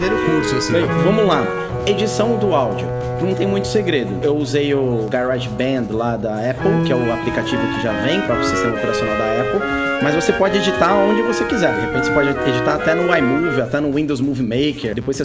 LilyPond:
<<
  \new Staff \with { instrumentName = "trumpet" } { \time 4/4 \tempo 4 = 141 b'2 cis''2 | dis''1~ | dis''1~ | dis''2.~ dis''8 gis''8~ |
gis''4. a''4 gis''8 fis''8 e''8~ | e''8 dis''2 f''4 g''8~ | g''8 gis''4 ais''4 gis''8 fis''4 | f''4 dis''4 f''2 | }
  \new Staff \with { instrumentName = "clarinet" } { \time 4/4 fis'4 gis'8 ais'8 b'4 ais'4 | b'1~ | b'1~ | b'1~ |
b'4. cis''4 dis''4 gis'8 | ais'8 c''2 cis''4.~ | cis''8 dis''4 ais'2~ ais'8~ | ais'8 gis'8 fis'4 b'4 ais'4 | }
  \new Staff \with { instrumentName = "clarinet" } { \time 4/4 dis'2 gis'4 fis'4~ | fis'1~ | fis'1~ | fis'2.~ fis'8 e'8~ |
e'2~ e'8 dis'4 e'8 | fis'8 gis'2. ais'8~ | ais'8 gis'8 fis'8 f'4. dis'4 | d'4 dis'4 gis'8 fis'8 f'8 gis'8 | }
  \new Staff \with { instrumentName = "double bass" } { \time 4/4 b8 ais8 gis4 e4 fis4 | b,1~ | b,1~ | b,2.~ b,8 e8~ |
e8 e'8 dis'8 cis'4 c'4 cis'8~ | cis'8 gis2 cis'4 c'8 | ais8 c'4 d'4 dis'4. | ais4 b4 gis4 ais4 | }
>>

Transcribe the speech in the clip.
vendendo curso assim. Bem, vamos lá. Edição do áudio. Não tem muito segredo. Eu usei o GarageBand lá da Apple, que é o aplicativo que já vem, próprio sistema operacional da Apple, mas você pode editar onde você quiser. De repente você pode editar até no iMovie, até no Windows Movie Maker, depois você